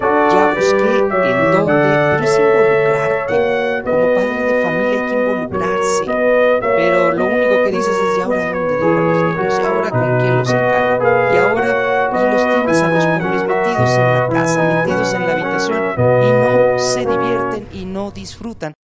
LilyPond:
<<
  \new Staff \with { instrumentName = "trumpet" } { \time 4/4 \tempo 4 = 109 d''2 e''4 fis''4 | e''2 fis''4 dis''4~ | dis''2 cis''4 dis''4 | e''4 dis''4 cis''4 dis''8 cis''8~ |
cis''2 b'4 dis''4 | f''4 fis''4 dis''4 gis''4 | fis''8 e''8 dis''4 gis''4 fis''4~ | fis''8 e''8 dis''2 cis''4 | }
  \new Staff \with { instrumentName = "horn" } { \time 4/4 a'4 b'4 cis''4 d''4 | cis''2. b'4~ | b'2 ais'4 b'4 | cis''4 b'4 ais'4 b'4~ |
b'4 ais'4 fis'4 b'4~ | b'4 cis''4 b'2 | ais'4 b'2. | ais'4 fis'2. | }
  \new Staff \with { instrumentName = "trombone" } { \time 4/4 fis'4 g'2 a'4~ | a'2 fis'2~ | fis'1~ | fis'1 |
gis'4 fis'8 e'8 dis'4 fis'4 | gis'4 fis'2 e'8 dis'8 | cis'8 fis'4. e'8 dis'8 cis'8 b8 | cis'4 b2 cis'4 | }
  \new Staff \with { instrumentName = "tuba" } { \time 4/4 d'4 g4 fis8 e8 d4 | a2 ais4 b4~ | b2 fis4 b4 | ais4 b4 fis4 b4 |
e4 fis4 b,4 b4 | ais8 gis8 ais4 b4 e4 | fis4 b,4 e4 fis4~ | fis4 b,4 b4 ais4 | }
>>